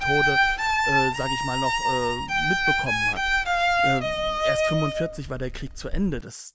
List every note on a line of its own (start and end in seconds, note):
0.00 0.57 G5
0.57 1.13 A5
1.13 2.28 A#5
2.28 2.86 G5
2.86 3.14 G#5
3.16 3.45 G5
3.45 4.00 F5
4.00 5.16 D#5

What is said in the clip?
Tode, äh, sag ich mal, noch äh, mitbekommen hat. Äh, erst 45 war der Krieg zu Ende. Das,